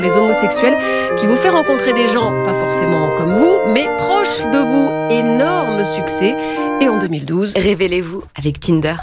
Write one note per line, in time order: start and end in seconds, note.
0.00 0.28 A3
0.00 0.28 F4
0.00 0.25 C5
0.00 0.55 F5
0.25 0.55 B3
0.25 0.54 D4
0.25 0.80 D5
0.54 1.08 C4
0.54 0.81 D#4
0.54 1.09 D#5
0.81 1.08 G4
0.81 1.65 C5
1.08 1.63 F3
1.08 1.62 G#4
1.08 2.18 D5
1.63 2.18 G3
1.63 1.88 G4
1.63 2.18 B4
1.88 2.16 F4
2.18 2.72 C3
2.18 3.82 D#4
2.18 3.27 G4
2.18 3.28 C5
2.72 2.99 C4
3.02 3.30 A#3
3.27 3.81 A3
3.27 3.81 C5
3.27 4.37 F5
3.81 4.35 A#3
3.81 4.38 D4
3.81 7.07 A#4
4.35 5.98 D#3
4.35 6.55 D#4
4.35 7.07 G5
6.02 6.55 D#4
6.55 7.07 D4
6.55 7.07 F4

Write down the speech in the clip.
les homosexuels qui vous fait rencontrer des gens pas forcément comme vous mais proches de vous énorme succès et en 2012 Révélez-vous avec Tinder.